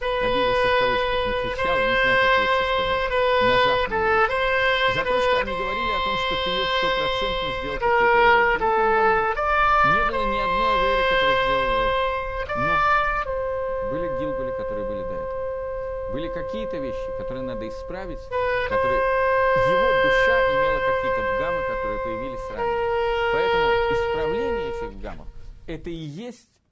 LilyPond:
\new Staff \with { instrumentName = "oboe" } { \time 4/4 \tempo 4 = 77 b'2 c''2 | b'4 a'8 c''4 b'8 c''4~ | c''2 ais'4 a'4 | d''4 c''2. |
d''4 c''2.~ | c''2.~ c''8 b'8 | c''1~ | c''4 ais'2. | }